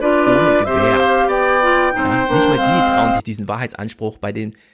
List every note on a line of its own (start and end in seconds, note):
0.00 0.65 D4
0.00 0.65 F4
0.00 0.65 B4
0.00 0.64 D5
0.64 1.27 C4
0.64 1.61 G4
0.64 1.28 C5
0.64 0.96 E5
0.97 1.29 F5
1.27 1.91 B3
1.27 1.92 D5
1.27 2.56 G5
1.61 1.92 F4
1.92 2.28 C4
1.92 2.24 D#4
1.92 3.20 C5
2.28 2.58 A#3
2.28 2.56 D4
2.56 3.20 G#3
2.56 3.20 C4
2.56 3.20 F5